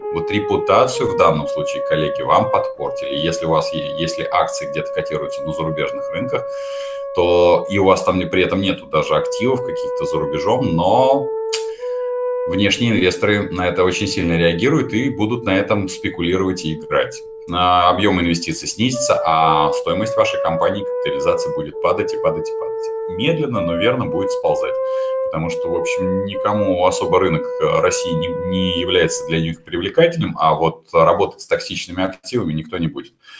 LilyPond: \new Staff \with { instrumentName = "horn" } { \time 4/4 \tempo 4 = 65 gis'4 ais'8 cis''4 c''8 cis''4~ | cis''1~ | cis''4.~ cis''16 b'2 a'16~ | a'8. b'4 a'2~ a'16~ |
a'1~ | a'8 d''8 b'8 cis''4 b'4 a'8~ | a'4. d''8 b'8 c''4 b'8~ | b'8 c''8 b'2. | }